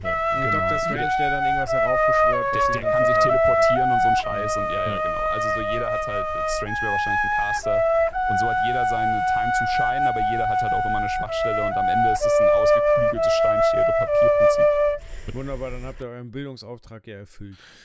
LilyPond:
\new Staff \with { instrumentName = "flute" } { \time 4/4 \tempo 4 = 128 e''2 fis''4. e''8 | dis''4 cis''4 dis''4 e''4 | fis''4 dis''2.~ | dis''2~ dis''16 gis''4.~ gis''16~ |
gis''16 e''4 fis''2~ fis''8.~ | fis''1 | e''4 fis''4 d''2 | e''2 d''2 | }